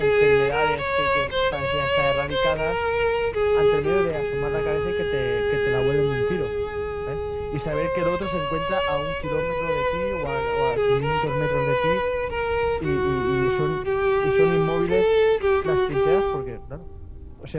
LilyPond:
\new Staff \with { instrumentName = "violin" } { \time 4/4 \tempo 4 = 117 gis'4 ais'8 cis''4 c''8 cis''4~ | cis''8 c''8 ais'4. gis'4 g'8 | gis'1~ | gis'2. c''4 |
cis''2 b'2 | ais'4 gis'8 ais'8 b'2 | ais'4 fis'2 g'4~ | g'4 a'4 g'8 fis'8 g'4 | }